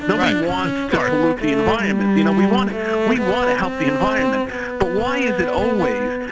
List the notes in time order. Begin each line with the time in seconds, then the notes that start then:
0.00 D4
0.46 C#4
0.92 B3
1.40 A3
1.78 G3
2.72 A3
3.17 B3
3.59 C4
4.50 B3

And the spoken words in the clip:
Nobody Right. wants to pollute the environment. You know, we want we want to help the environment. But why is it always